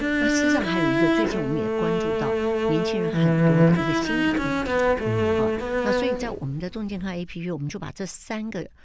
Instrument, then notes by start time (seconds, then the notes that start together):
cello
0.00 D4
0.64 E4
1.30 A3
3.13 E3
3.75 E4
4.05 D#4
4.37 C#4
4.66 B3
4.99 A3
5.59 B3